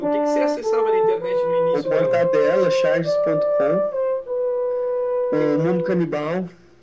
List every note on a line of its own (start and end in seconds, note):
0.01 0.61 D4
0.61 1.20 A4
1.20 1.81 B4
1.83 3.04 C5
3.04 3.92 D5
3.92 4.23 C5
4.26 6.07 B4